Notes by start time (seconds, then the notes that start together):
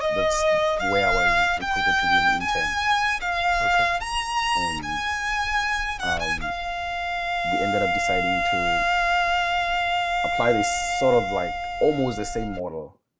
0.00 D#5
0.79 F5
1.61 G5
2.40 G#5
3.20 F5
4.00 A#5
4.83 G#5
5.99 F#5
6.19 G#5
6.41 F5